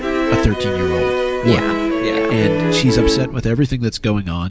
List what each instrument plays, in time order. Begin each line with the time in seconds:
0.00 cello C4, viola E4, violin G4 E5
0.25 violin A4
0.46 cello B3, viola F#4, violin B4 D#5
1.42 cello G#3, viola E4, violin E5
1.90 cello A3, violin C#5
2.13 violin A4
2.37 cello E3, viola D4, violin B4
2.61 violin G#4
2.84 cello A2, viola C#4, violin E4 A4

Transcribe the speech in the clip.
a 13 year old. Yeah. Yeah. and she's upset with everything that's going on.